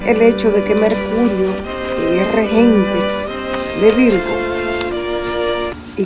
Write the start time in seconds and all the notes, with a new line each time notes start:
0.00 G3 G4 B4 D5
1.64 C4 C5 D#5
2.43 G3 B4 D5
3.26 C4 C5 D#5
3.69 A#3
4.08 A3 F4 F5
4.90 A#3 A#4 D5